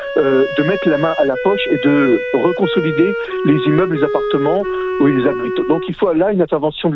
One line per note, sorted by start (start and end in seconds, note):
0.00 1.30 C#5
1.32 2.61 B4
2.61 3.26 A#4
3.28 3.92 F#4
3.92 4.57 G#4
4.60 5.90 F#4